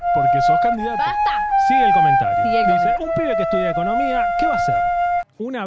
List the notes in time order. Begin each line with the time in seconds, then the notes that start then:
0.00 F5
0.76 G#5
1.50 G5
2.23 F5
3.03 E5
3.72 F5